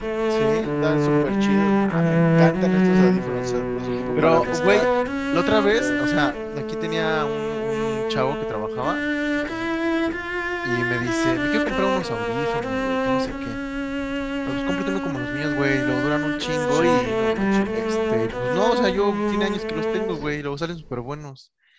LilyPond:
\new Staff \with { instrumentName = "cello" } { \time 4/4 \tempo 4 = 95 a4 d4 g4 e4 | fis4 b,2 b4 | cis'4 d'4 a2~ | a2 d'4 e'4 |
f'4. e'8 d'8 c'8 ais4 | c'4 cis'2. | d'2 b4 a8 g8 | a4 b4 gis4 a4 | }